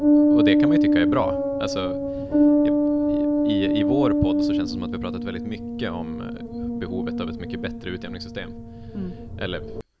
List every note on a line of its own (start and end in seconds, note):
0.00 1.15 D4
1.15 2.30 C#4
2.31 4.62 D4
4.62 9.81 A#3